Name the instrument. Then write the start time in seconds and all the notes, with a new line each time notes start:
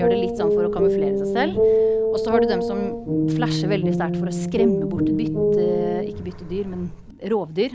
tuba
0.00 A#3
0.37 G#3
0.77 G3
1.55 A3
2.30 A#3
3.06 D#3
3.81 F3
4.56 G3
4.96 D#3
5.34 G#3